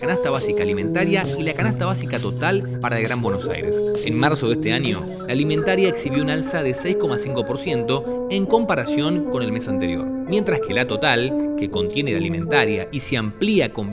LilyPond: \new Staff \with { instrumentName = "tuba" } { \time 4/4 \tempo 4 = 149 b4 gis4 e4 cis4 | b,1 | b8 ais8 gis4 dis8 cis8 dis8 e8 | fis4. gis8 ais4 c'4 |
cis'4 gis4 cis'4 ais4 | b4 cis'4 d'4 b4 | c'4. b8 a8 b8 cis'4 | d'4 gis4 e4 a4 | }